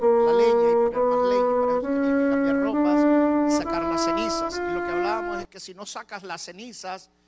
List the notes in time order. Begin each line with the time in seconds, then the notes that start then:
0.00 A#3
0.92 B3
1.81 C#4
2.71 D4
3.64 E4
4.51 F4